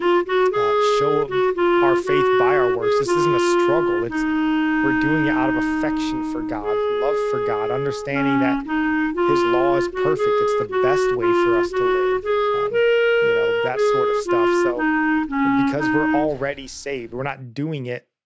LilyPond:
\new Staff \with { instrumentName = "clarinet" } { \time 4/4 \tempo 4 = 118 f'8 fis'8 gis'4. fis'8 f'4 | fis'4. gis'8 f'2 | dis'1~ | dis'4 gis'2. |
cis'4 dis'4 f'4. fis'8 | gis'4 fis'4 f'4 fis'4 | gis'4 ais'2 gis'4 | f'4 dis'4 cis'4 dis'4 | }